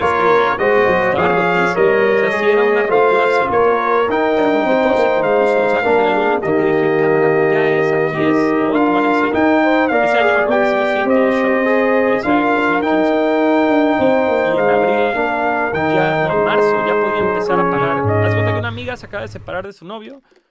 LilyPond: <<
  \new Staff \with { instrumentName = "trumpet" } { \time 4/4 \tempo 4 = 103 cis''4 dis''4 f''4 dis''4~ | dis''4 f''4 cis''4 g''4~ | g''4 f''2 dis''4~ | dis''2. f''4 |
g''4 f''4 g''4 dis''4~ | dis''4 f''4 g''2~ | g''4 f''2 g''4 | c''2 cis''4 dis''4 | }
  \new Staff \with { instrumentName = "horn" } { \time 4/4 ais'4 c''4 cis''2~ | cis''4 c''4 ais'2 | c''2 ais'8 gis'8 g'4~ | g'2 ais'2~ |
ais'8 c''8 d''2 c''4~ | c''4 ais'2. | c''2 ais'2 | gis'1 | }
  \new Staff \with { instrumentName = "trombone" } { \time 4/4 f'4 fis'4 gis'4 ais'4 | gis'4 f'2 dis'4~ | dis'2 d'4 ais4~ | ais2 g'4 f'4 |
dis'4 ais'8 gis'8 g'2 | gis'4 f'4 dis'2~ | dis'2 d'4 dis'4~ | dis'2 cis'2 | }
  \new Staff \with { instrumentName = "tuba" } { \time 4/4 ais4 gis8 fis8 f4 g4 | gis4 a4 ais4 dis'8 d'8 | c'8 ais8 gis4 ais4 dis4~ | dis2 dis'4 d'4 |
dis'4 ais4 b4 c'4~ | c'4 d'4 dis'4. d'8 | c'8 ais8 gis4 ais4 dis4 | gis4. fis8 f8 cis8 gis,4 | }
>>